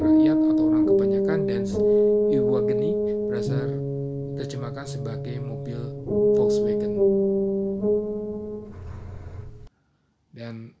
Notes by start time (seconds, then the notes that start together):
0.00 D#4
0.85 G3
1.72 G#3
3.46 C#3
6.09 G#3
6.96 G3
7.80 G#3